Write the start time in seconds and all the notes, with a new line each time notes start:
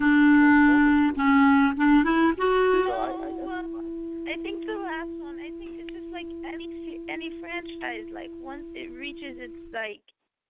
0.00 D4
1.15 C#4
1.77 D4
2.04 E4
2.37 F#4
2.89 E4